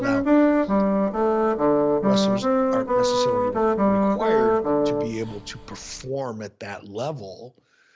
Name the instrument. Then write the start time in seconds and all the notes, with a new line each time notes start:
bassoon
0.00 C#4
0.24 D4
0.67 G3
1.12 A3
1.57 D3
2.02 G3
2.40 C4
2.86 B3
3.54 A3
3.76 G3
4.18 A3
4.63 D3